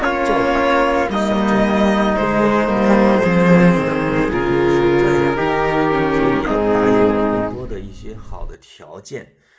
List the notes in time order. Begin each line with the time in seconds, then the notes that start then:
0.00 A#3 C#4 F4 C#5
1.09 G3 A#3 D#4 D#5
2.16 G#3 C5
2.67 G3 A#3
3.22 F3 C4 G#4
3.76 D#3
4.30 C#3 F4 A#4
5.35 D#3 D#4 G4
5.91 C#4
6.44 G#2 C4 D#4 G#4